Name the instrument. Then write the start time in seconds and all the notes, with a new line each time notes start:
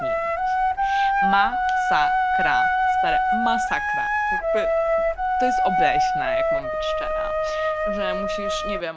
flute
0.00 E5
0.36 F#5
0.76 G5
1.49 F#5
3.67 G#5
4.40 E5
5.15 F#5
6.24 E5
6.61 D#5